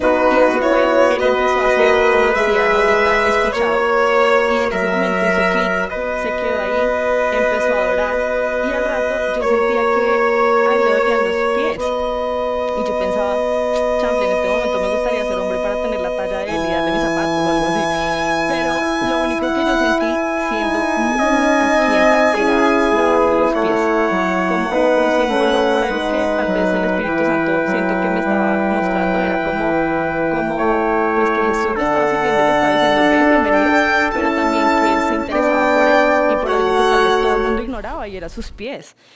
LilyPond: <<
  \new Staff \with { instrumentName = "violin" } { \time 4/4 \tempo 4 = 51 b'8 cis''8 dis''4 e''4 cis''4 | e''4 dis''2. | cis''2 dis''2~ | dis''2 gis''2~ |
gis''8 fis''8 gis''2. | fis''2. g''4~ | g''2. fis''4~ | fis''8 g''8 a''4 g''4 fis''4 | }
  \new Staff \with { instrumentName = "trumpet" } { \time 4/4 fis'4 b'2 cis''4 | ais'4 b'2. | cis''2 b'2~ | b'1~ |
b'2 dis''4 gis'4 | cis''4 b'2.~ | b'2 cis''4 a'4~ | a'2 d''4 cis''4 | }
  \new Staff \with { instrumentName = "horn" } { \time 4/4 dis'8 e'8 fis'4 gis'4 fis'4~ | fis'1~ | fis'1~ | fis'2 e'2~ |
e'2 dis'4 e'4~ | e'4 dis'8 cis'8 dis'4 e'4~ | e'2. d'4~ | d'4 e'4 d'4 fis'4 | }
  \new Staff \with { instrumentName = "bassoon" } { \time 4/4 b4. ais8 gis4 ais4 | fis4 b2. | ais2 b2~ | b2 e2 |
e'4. dis'8 cis'8 c'8 cis'8 b8 | a8 fis8 b8 a8 gis8 fis8 e8 fis8 | g8 fis8 e4 a4 d4 | d'4 cis'4 b4 a4 | }
>>